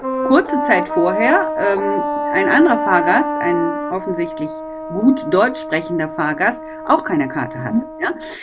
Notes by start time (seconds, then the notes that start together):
0.00 C4
0.45 D4
0.87 D#4
1.78 D4
3.95 D#4